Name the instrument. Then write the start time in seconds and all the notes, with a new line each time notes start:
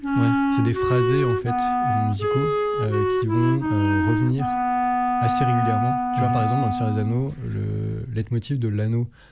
clarinet
0.00 C#4
0.71 F#4
1.42 B3
2.19 G#4
2.88 F#4
3.25 E4
3.57 D#4
4.36 B3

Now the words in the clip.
Ouais. C'est des phrasés en fait musicaux euh, qui vont euh, revenir assez régulièrement. Tu vois, Mhm. par exemple, dans le Seigneur des Anneaux, le leitmotiv de l'anneau.